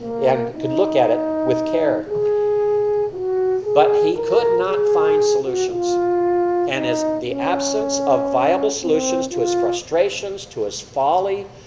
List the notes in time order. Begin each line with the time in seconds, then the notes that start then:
0.00 A#3
0.53 D#4
2.06 G#4
3.13 F#4
3.62 G#4
4.15 A#4
4.66 G#4
5.45 F#4
5.69 F4
6.71 D#4
7.23 C#4
8.82 C4
9.30 F4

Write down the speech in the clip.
and could look at it with care. But he could not find solutions. And as the absence of viable solutions to his frustrations, to his folly,